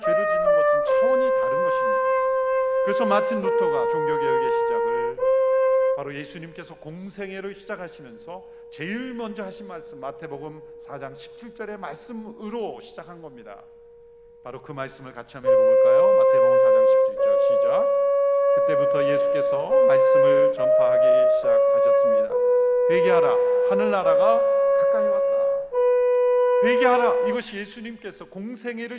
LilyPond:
\new Staff \with { instrumentName = "horn" } { \time 4/4 \tempo 4 = 70 dis''8 d''8 c''2. | ais'2 c''4 ais'4~ | ais'1~ | ais'1~ |
ais'2 c''2 | cis''2. c''4 | dis''4 cis''4 b'2 | cis''2 b'2 | }